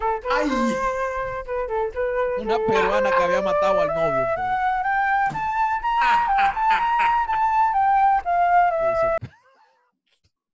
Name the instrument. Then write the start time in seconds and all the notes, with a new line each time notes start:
flute
0.00 A4
0.23 B4
0.48 C5
1.46 B4
1.67 A4
1.94 B4
2.44 A4
2.91 C5
3.39 D5
3.88 E5
4.35 F#5
4.83 G5
5.33 A5
5.82 A#5
6.27 G5
6.54 A5
6.77 A#5
7.26 A5
7.73 G5
8.24 F5
8.71 E5